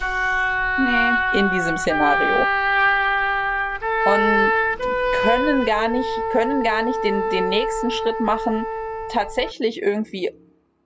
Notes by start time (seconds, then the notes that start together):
0.00 F#4
1.88 G4
3.81 A4
4.79 B4
5.70 A4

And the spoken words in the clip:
Nee. In diesem Szenario. Und können gar nicht, können gar nicht den, den nächsten Schritt machen, tatsächlich irgendwie